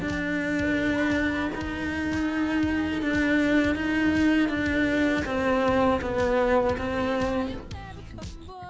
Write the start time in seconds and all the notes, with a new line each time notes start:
0.00 D4
1.54 D#4
3.02 D4
3.75 D#4
4.49 D4
5.25 C4
6.01 B3
6.77 C4